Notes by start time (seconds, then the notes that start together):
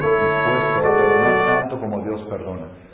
0.00 A3 E4 A4 C#5
0.83 G#3 F#4 D5
1.24 F#3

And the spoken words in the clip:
dispuesto a perdonar tanto como Dios perdona.